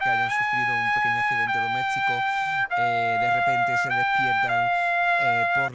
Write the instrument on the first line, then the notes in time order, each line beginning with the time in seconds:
trumpet
0.00 G5
0.29 G#5
1.47 G5
2.70 F5
3.89 G5
4.48 F5